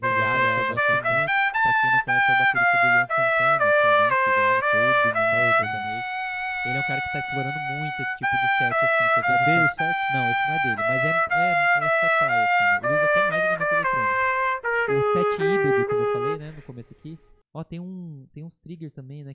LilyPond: \new Staff \with { instrumentName = "trumpet" } { \time 4/4 \tempo 4 = 117 c''4. d''8 e''8 g''8 a''4 | g''4 f''4 e''4 d''4 | c''4 d''4 e''4 fis''4~ | fis''1 |
g''4 e''4 f''4 g''4~ | g''4 e''4 f''4 e''4 | f''4 d''4 dis''8 d''8 c''4~ | c''8 ais'8 gis'4 g'4 gis'4 | }